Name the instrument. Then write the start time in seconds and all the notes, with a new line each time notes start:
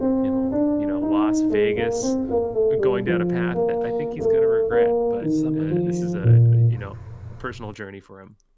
tuba
0.00 C4
0.51 D4
1.02 D#4
1.50 G#3
1.77 A#3
2.02 C4
2.30 A#3
2.54 A3
2.78 G3
3.06 F3
3.54 A#3
4.19 A3
4.71 A#3
5.21 D#3
5.69 F3
6.23 A#2